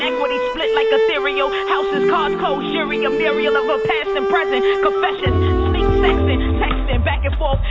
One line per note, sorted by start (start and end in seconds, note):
0.00 0.58 B4
0.61 1.15 A4
1.15 2.88 G4
2.91 4.03 A4
4.03 5.18 G4
5.19 5.77 F#4
5.77 6.35 G4